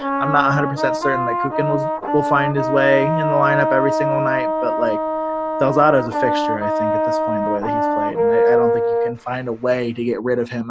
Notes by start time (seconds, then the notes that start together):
0.00 C#4
0.76 D#4
1.01 F4
1.50 D#4
2.06 D4
2.55 D#4
6.12 D4
6.59 D#4
7.65 D4
8.13 A#3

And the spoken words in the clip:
I'm not 100 percent certain that Kukan will will find his way in the lineup every single night, but like Del Zotto's a fixture, I think, at this point, the way that he's played. And I, I don't think you can find a way to get rid of him